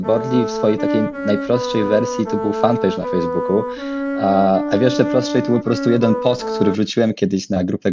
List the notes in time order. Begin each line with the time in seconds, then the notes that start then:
0.03 A3
0.77 D4
1.11 C#4
1.51 B3
2.24 A3
3.01 B3
3.76 C#4
4.51 D4
5.64 C#4
5.99 B3
6.38 A3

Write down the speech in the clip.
Boardly w swojej takiej najprostszej wersji to był fanpage na Facebooku, a w jeszcze prostszej to był po prostu jeden post, który wrzuciłem kiedyś na grupę